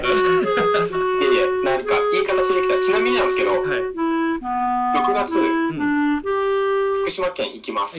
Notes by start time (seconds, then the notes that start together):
0.02 F#4
0.43 G#4
0.89 F#4
1.82 G#4
2.26 F#4
3.94 E4
4.40 B3
5.27 E4
5.76 D4
6.23 G4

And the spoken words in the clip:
いえいえ、何かいい形できた。ちなみになんですけど、はい。6月、うん。福島県行きます。